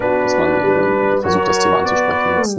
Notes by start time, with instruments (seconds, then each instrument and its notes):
0.00 tuba B3, trombone D4, horn F#4, trumpet B4
0.62 tuba G3, horn B4
1.22 tuba F#3, trombone F#4, horn A#4, trumpet C#5
1.83 tuba B3, horn B4, trumpet D5